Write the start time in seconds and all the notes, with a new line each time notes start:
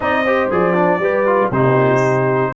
0.00 C4 D#4 D5 D#5
0.24 G4 C5
0.51 F3 G#4 D5
0.74 D4
0.99 G3 G4 B4
1.26 F4
1.49 C3 D#4 G4 C5